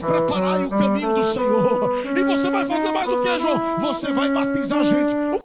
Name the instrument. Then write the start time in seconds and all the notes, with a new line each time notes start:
bassoon
0.01 E3
0.33 F#3
0.70 G3
1.01 A3
1.36 B3
2.03 C#4
2.69 D#4
3.04 B3
3.37 E4
4.01 C#4
4.70 D4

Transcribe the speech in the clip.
preparai o caminho do Senhor. E você vai fazer mais o que, João? Você vai batizar a gente. O